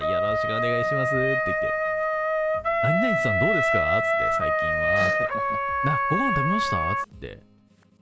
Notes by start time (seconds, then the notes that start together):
0.00 D#5
2.64 E5
4.40 D#5
5.29 C#5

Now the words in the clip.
よろしくお願いしますって言って。何々さんどうですか？つって、最近は。って。な、ご飯食べました？つって。